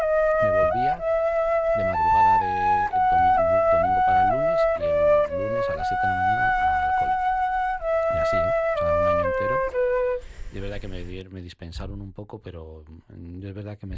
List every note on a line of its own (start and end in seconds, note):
0.00 0.70 D#5
0.70 0.94 F#5
0.98 1.93 E5
1.93 2.40 A5
2.40 2.88 G#5
2.90 3.37 F#5
3.37 3.82 E5
3.82 4.30 F#5
4.30 4.78 E5
4.79 5.27 D5
5.28 5.76 C#5
5.76 7.80 F#5
7.80 8.76 E5
8.76 9.22 D5
9.22 9.70 C5
9.72 10.20 B4